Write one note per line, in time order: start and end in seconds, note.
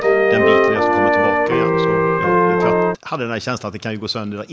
0.00 0.39 G3
0.00 0.37 A#3
0.00 0.77 G4
0.00 0.75 D#5
0.38 0.74 A3
0.38 0.74 C4
0.74 1.47 A#3
0.74 1.49 D4
0.74 1.13 F4
0.74 1.48 D5
1.14 2.23 A#4
1.47 2.20 E3
1.47 2.21 G4
1.47 2.95 C5
2.21 2.95 F3
2.21 2.58 F4
2.21 2.95 A4
2.59 2.95 D#4